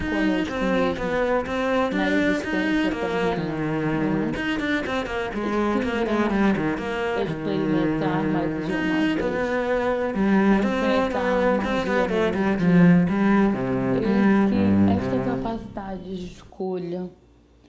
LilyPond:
\new Staff \with { instrumentName = "cello" } { \time 4/4 \tempo 4 = 124 dis'4 c'4 b4 c'4 | d'4 dis'4 ais4 dis4~ | dis4 dis'8 d'8 c'8 ais8 gis4 | ais8 gis8 g8 dis8 ais4 dis4~ |
dis2 dis'4 b4~ | b4 g4 c'4 b4 | c'8 b8 a8 g8 f4 g4 | c4 g4 g,4 c4 | }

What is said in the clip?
conosco mesmo na existência terrena, não é? E queremos experimentar mais de uma vez, experimentar mais dia menos dia. E que esta capacidade de escolha,